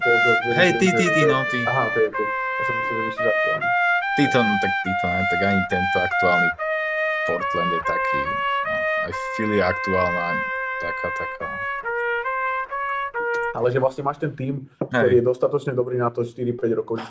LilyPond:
\new Staff \with { instrumentName = "trumpet" } { \time 4/4 \tempo 4 = 142 f''4 g''4 f''8 dis''8 d''4~ | d''4 c''2~ c''8 dis''8~ | dis''8 f''4 g''2 f''8~ | f''4. g''4 f''4 dis''8~ |
dis''4. cis''4 c''4 cis''8~ | cis''8 dis''4 c''2~ c''8~ | c''2. cis''4 | ais'4 c''4 cis''4 ais'4 | }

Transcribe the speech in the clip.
spolu George Hej, ty, ty, ty, no, ty. Aha, ok, ok. Ja som myslel, že myslíš aktuálny. Títo, no tak títo, ne, tak ani tento aktuálny Portland je taký, no, aj Philly je aktuálna, taká, taká. No, Ale že vlastne máš ten tým, ktorý je dostatočne dobrý na to 4-5 rokov, že